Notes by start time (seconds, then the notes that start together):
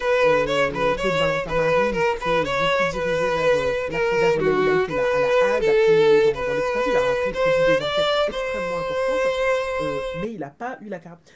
0.00 B4
0.46 C#5
0.74 B4
0.97 C#5
1.48 B4
1.92 A#4
2.20 B4
2.45 C#5
2.92 B4
3.90 A#4
4.39 F#4
4.89 B4
5.60 A4
6.34 B4
7.34 C5
7.80 D5
8.31 C5